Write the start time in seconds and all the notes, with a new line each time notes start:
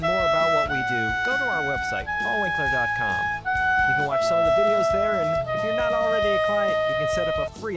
0.02 E5
0.68 F#5
2.05 G#5
3.44 F#5
4.09 E5
5.45 D#5